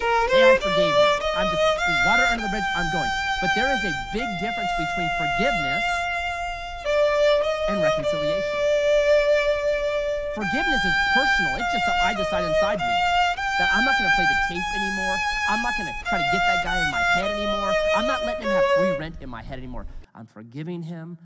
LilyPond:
\new Staff \with { instrumentName = "violin" } { \time 4/4 \tempo 4 = 101 ais'8 c''8 d''4 dis''4 f''4 | g''2. f''4~ | f''2.~ f''8 d''8~ | d''8 dis''4 d''2~ d''8~ |
d''4. g''2 f''8~ | f''8 dis''4 f''4 g''4.~ | g''8 gis''2~ gis''8 f''4 | fis''8 f''8 dis''2 cis''4 | }